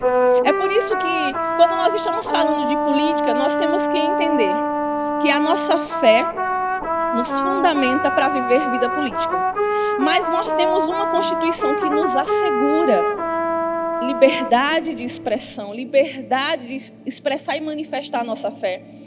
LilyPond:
\new Staff \with { instrumentName = "trombone" } { \time 4/4 \tempo 4 = 132 b4 g'4 fis'4 e'4~ | e'4 d'2.~ | d'1~ | d'4 e'4 fis'4 e'4 |
cis'4 fis'2. | e'8 fis'8 gis'4 fis'8 e'8 dis'4 | e'4. gis'8 fis'16 gis'16 fis'8 gis'4~ | gis'4 e'2. | }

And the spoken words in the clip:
É por isso que quando nós estamos falando de política, nós temos que entender que a nossa fé nos fundamenta para viver vida política. Mas nós temos uma Constituição que nos assegura liberdade de expressão, liberdade de expressar e manifestar a nossa fé.